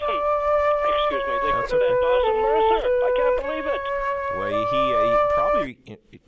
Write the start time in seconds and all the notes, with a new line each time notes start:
0.00 D5
1.11 C#5
1.69 B4
2.23 A4
2.83 B4
3.42 C#5
4.51 D5